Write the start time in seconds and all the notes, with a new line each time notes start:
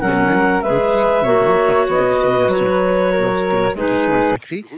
0.00 F#3 C#4 A#4 F#5
0.61 G#3 G#4 B4 E5
1.23 A#3 F#4 C#5
1.88 B3 D#5
2.21 B4
2.47 F#3 C#5
3.12 A#4
3.74 G#3 D#4 G#4 B4